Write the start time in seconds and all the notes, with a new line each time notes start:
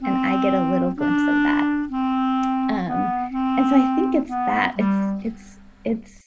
0.00 C4
0.96 D4
1.89 C4
2.84 B3
3.30 C4
4.26 B3
4.73 G3